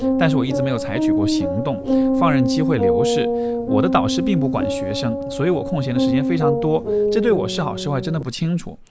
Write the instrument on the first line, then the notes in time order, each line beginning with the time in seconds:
tuba
0.00 C4
0.49 C#4
0.94 D#4
1.39 C#4
1.86 C4
2.78 A#3
3.67 C4
4.58 C#4
5.95 C4
6.39 A#3
6.85 G#3
7.29 F#3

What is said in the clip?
但是我一直没有采取过行动，放任机会流逝。我的导师并不管学生，所以我空闲的时间非常多。这对我是好是坏真的不清楚。